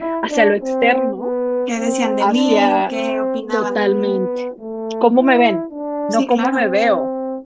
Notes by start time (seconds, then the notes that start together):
0.00 E4
0.29 D4
0.60 C4
1.15 B3
1.73 C4
2.29 D4
2.85 C4
3.43 B3
4.58 A3
5.16 E4
5.70 D4
6.30 C4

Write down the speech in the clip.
hacia lo externo ¿Qué decían de mí? ¿Qué opinaban? Totalmente. ¿Cómo me ven? No cómo me veo.